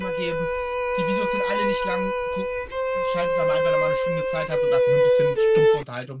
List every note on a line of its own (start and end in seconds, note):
0.00 2.67 B4
2.70 4.49 C5
4.50 5.35 B4
5.35 5.80 A4